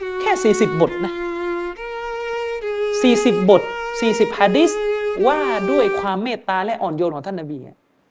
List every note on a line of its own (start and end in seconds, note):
0.00 0.87 F#4
0.88 1.75 F4
1.76 2.61 A#4
2.61 3.47 G#4
3.47 4.34 A#4
4.35 5.20 G#4
5.20 6.07 G4